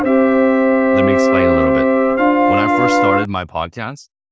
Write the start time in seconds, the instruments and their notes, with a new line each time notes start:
0.00 tuba C4, trombone G4, horn C5, trumpet E5
2.17 tuba D4, trombone F4, trumpet F5
2.69 horn B4